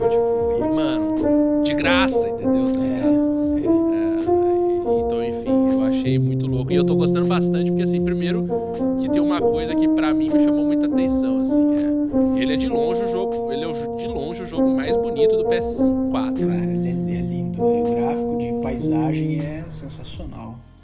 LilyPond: \new Staff \with { instrumentName = "tuba" } { \time 4/4 \tempo 4 = 99 ais4 dis'4 d'4 c'8 ais8 | c'4 d'4 e'4 f'4 | ais4 c'4 c4 f4~ | f2 ais8 c'8 d'8 ais8 |
dis'4 d'4 c'4 d'4 | c'4 ais2. | c'8 ais8 a8 ais8 c'4 f4~ | f4 ais2 dis4 | }